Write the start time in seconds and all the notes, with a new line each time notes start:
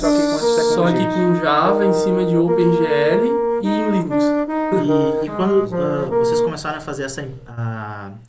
0.00 D4
0.40 A#3
0.81 D#4
1.63 D#3
2.46 A#3
3.62 D#4
4.09 D4
4.47 D#4
4.85 D#3
5.26 G#3
5.71 F3
6.09 A#3